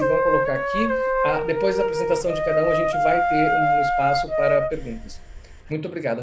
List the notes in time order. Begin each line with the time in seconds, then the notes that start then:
0.00 C5
0.44 C#5
0.88 C5
1.33 A#4
2.26 D#5
2.92 F5
4.27 D#5